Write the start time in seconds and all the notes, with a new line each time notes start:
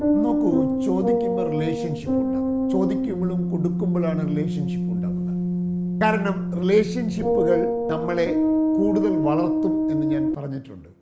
0.00 D4
0.50 C4
1.02 A#3
2.06 C4
3.08 F3
7.22 A#3
8.26 D#4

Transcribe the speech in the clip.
നോക്കൂ ചോദിക്കുമ്പോൾ റിലേഷൻഷിപ്പ് ഉണ്ടാകും. ചോദിക്കുമ്പോഴും കൊടുക്കുമ്പോഴാണ് റിലേഷൻഷിപ്പ് ഉണ്ടാകുക കാരണം റിലേഷൻഷിപ്പുകൾ നമ്മളെ കൂടുതൽ വളർത്തും എന്ന് ഞാൻ പറഞ്ഞിട്ടുണ്ട്.